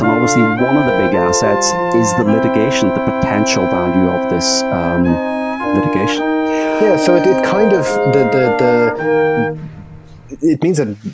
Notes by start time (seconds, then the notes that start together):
0.00 D4 F4 A4 F5
0.56 C4 E4 C5 G5
0.86 A#3
1.12 A3 F4 A5
1.41 G3
1.69 F3
2.24 C4 E4 G5
5.03 D#4 G#5
5.59 D4 F4 A#4
6.16 D#4 G5
7.01 D4
7.27 C4 C5
7.57 A#3
7.84 G#3 F5
8.40 A#3 D4 A#4
8.97 D#3 A#3 G5